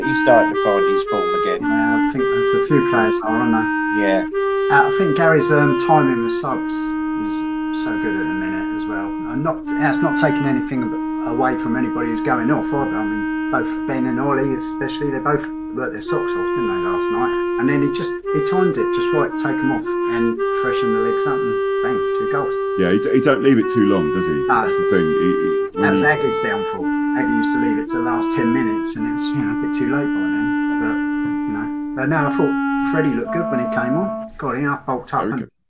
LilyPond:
\new Staff \with { instrumentName = "clarinet" } { \time 4/4 \tempo 4 = 56 dis'8 g'8 gis'8 d'8 g'8 f'8 dis'4 | g'4 f'4 dis'2~ | dis'4 d'4 dis'2~ | dis'2. f'4~ |
f'4 g'8 f'8 dis'8 f'8 g'4~ | g'2 fis'4 g'4 | a'4 d'4 e'4 d'4~ | d'2 cis'4 a4 | }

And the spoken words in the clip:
he's starting to find his form again. Yeah, I think there's a few players are, aren't they? Yeah, Uh, I think Gary's um, timing with subs is so good at the minute as well. And not that's not taking anything away from anybody who's going off either. I mean, both Ben and Ollie, especially, they both worked their socks off, didn't they, last night? And then he just he timed it just right, take them off and freshen the legs up, and bang, two goals. Yeah, he, he don't leave it too long, does he? No. That's the thing. He, he, That was he- Aggie's downfall. Aggie used to leave it to the last ten minutes, and it was you know a bit too late by then. But you know, but no, I thought Freddie looked good when he came on. God, he up bulked up, and